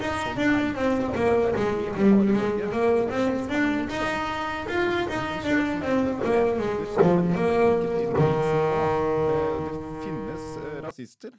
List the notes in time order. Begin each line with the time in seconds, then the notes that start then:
0.00 D#4
0.36 D4
0.74 C4
1.14 A#3
1.55 G#3
1.95 G3
2.33 G#3
2.72 A#3
3.10 C4
3.49 D4
3.89 D#4
4.68 F4
5.08 D#4
5.43 D4
5.82 C4
6.24 A#3
6.58 G#3
7.01 F3
7.35 A#3
8.18 D#3